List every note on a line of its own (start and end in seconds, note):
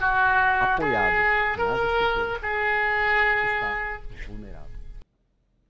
0.00 0.80 F#4
0.80 1.58 G#4
1.58 2.38 A#4
2.42 4.02 G#4